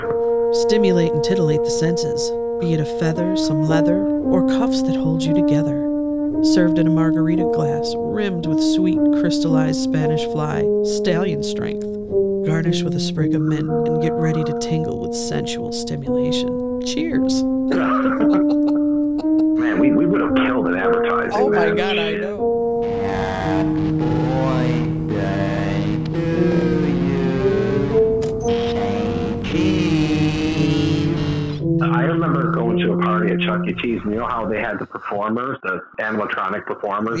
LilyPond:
\new Staff \with { instrumentName = "tuba" } { \time 4/4 \tempo 4 = 57 ais2. dis'8 d'8 | c'4 d'4 dis'4 ais4 | dis'8 d'8 c'8 ais8 gis4. g8 | f8 dis8 ais2~ ais16 b8.~ |
b16 c'4 d'4 dis'8 d'8 c'8 ais16~ | ais16 gis4 ais4 dis4.~ dis16~ | dis4 f4 g8 a8 ais4 | dis4 d4 e4 f4 | }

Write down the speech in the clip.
Stimulate and titillate the senses, be it a feather, some leather, or cuffs that hold you together. Served in a margarita glass, rimmed with sweet, crystallized Spanish fly, stallion strength. Garnish with a sprig of mint and get ready to tingle with sensual stimulation. Cheers. Man, we, we would have killed an advertising. Oh my man. god, I know. I remember going to a party at Chuck E. Cheese, and you know how they had the performers, the animatronic performers.